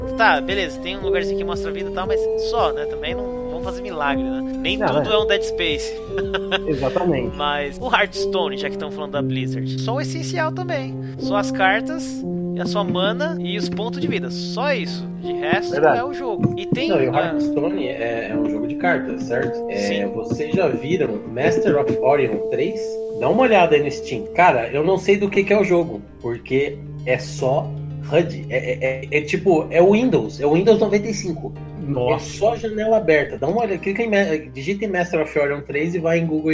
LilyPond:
\new Staff \with { instrumentName = "tuba" } { \time 4/4 \tempo 4 = 59 c'4 g4 a4 b4 | c'4 a4 g4 fis4 | g4 c2 c'4 | f2. f'4~ |
f'8 e'8 d'8 cis'8 d'8 c'8 ais4~ | ais4 a2. | d1~ | d1 | }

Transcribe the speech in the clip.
Tá, beleza, tem um lugarzinho que mostra a vida e tal, mas só, né? Também não, não vamos fazer milagre, né? Nem Não, tudo é. é um Dead Space. Exatamente. Mas o Hearthstone, já que estão falando da Blizzard, só o essencial também. Só as cartas, e a sua mana e os pontos de vida. Só isso. De resto Verdade. é o jogo. E tem. Não, e o Hearthstone é, é um jogo de cartas, certo? É, Sim. vocês já viram Master of Orion 3? Dá uma olhada aí no Steam. Cara, eu não sei do que, que é o jogo, porque é só HUD. É, é- é- é tipo, é o Windows, é o Windows 95. É Nossa. só janela aberta. Dá uma olhada, clica em, digita em Master of Orion 3 e vai em Google